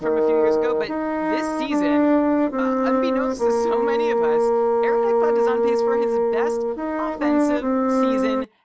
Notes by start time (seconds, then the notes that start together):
0.00 D#3
0.87 D#4
1.68 D4
2.50 C4
3.38 A#3
6.75 D#4
7.19 D4
7.60 C4